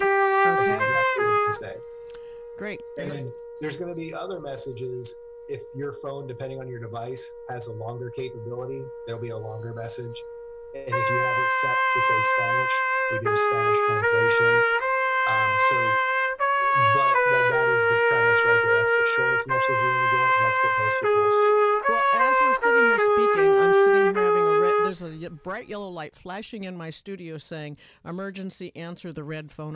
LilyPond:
\new Staff \with { instrumentName = "trumpet" } { \time 4/4 \tempo 4 = 77 g'4 c''8 gis'8 ais'2~ | ais'1~ | ais'1~ | ais'2 c''2~ |
c''4 gis'4 ais'4 c''4~ | c''4 cis''4 b'8 ais'4.~ | ais'4 c''2 gis'4 | cis''8 c''8 ais'8 gis'8 g'4 gis'4 | }